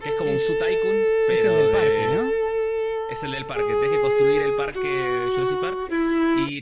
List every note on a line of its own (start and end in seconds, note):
0.00 3.52 A4
3.52 4.70 G#4
4.74 5.89 F#4
5.89 6.48 E4